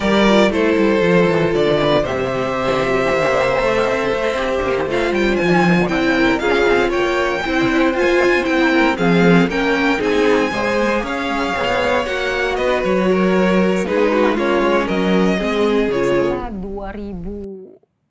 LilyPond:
<<
  \new Staff \with { instrumentName = "violin" } { \time 4/4 \tempo 4 = 117 d''4 c''2 d''4 | e''1~ | e''4. f''8 g''8 gis''4 g''8~ | g''8 f''4 g''2 gis''8~ |
gis''8 g''4 f''4 g''4 gis''8~ | gis''4. f''2 fis''8~ | fis''8 dis''8 cis''2 b'4 | cis''4 dis''2 cis''4 | }
  \new Staff \with { instrumentName = "violin" } { \time 4/4 ais'4 a'2~ a'8 b'8 | c''1~ | c''1 | ais'8 gis'4 cis''4 c''4.~ |
c''4 ais'8 gis'4 ais'4 gis'8~ | gis'8 c''4 cis''2~ cis''8~ | cis''8 b'4 ais'4. gis'8 fis'8 | f'4 ais'4 gis'2 | }
  \new Staff \with { instrumentName = "viola" } { \time 4/4 g'8 f'8 e'4 f'2 | g'2. a'4~ | a'8 g'4 f'2 e'8~ | e'8 f'2 e'4 f'8~ |
f'8 e'4 c'4 cis'4 dis'8~ | dis'8 gis'2. fis'8~ | fis'2. dis'4 | cis'2 c'4 f'4 | }
  \new Staff \with { instrumentName = "cello" } { \time 4/4 g4 a8 g8 f8 e8 d4 | c2 ais4 a8 c'8 | a8 c'8 ais8 a8 g8 f4 c'8~ | c'8 cis'8 c'8 ais4 c'4 f'8~ |
f'8 c'4 f4 ais4 c'8~ | c'8 gis4 cis'4 b4 ais8~ | ais8 b8 fis2 gis4 | ais8 gis8 fis4 gis4 cis4 | }
>>